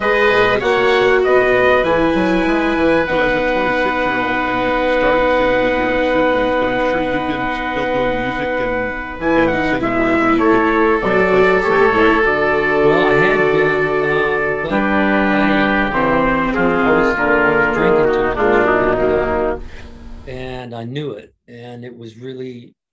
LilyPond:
<<
  \new Staff \with { instrumentName = "trumpet" } { \time 4/4 \tempo 4 = 98 dis''4 fis''4 dis''4 gis''4~ | gis''4 fis''2.~ | fis''1~ | fis''2. gis''8 fis''8 |
e''4 cis''4 d''4 cis''4 | d''1 | b'2 c''4 gis'4 | ais'4 gis'8 fis'8 f'8 dis'4. | }
  \new Staff \with { instrumentName = "oboe" } { \time 4/4 b'4 cis''4 b'2~ | b'1~ | b'1~ | b'1~ |
b'4 a'2.~ | a'1 | g'2. f'4~ | f'4. dis'8 d'4 ais4 | }
  \new Staff \with { instrumentName = "viola" } { \time 4/4 gis'4 fis'2 e'4~ | e'4 dis'2.~ | dis'1~ | dis'2. e'8 dis'8 |
e'2 fis'4 g'8 e'8 | fis'1 | d'2 c'2 | ais2 gis8 fis4. | }
  \new Staff \with { instrumentName = "bassoon" } { \time 4/4 gis4 ais4 b4 e8 fis8 | gis8 e8 b2.~ | b1~ | b2. e4 |
gis4 a4 fis4 a4 | d1 | g2 e4 f8 dis8 | d4 dis4 ais,4 dis,4 | }
>>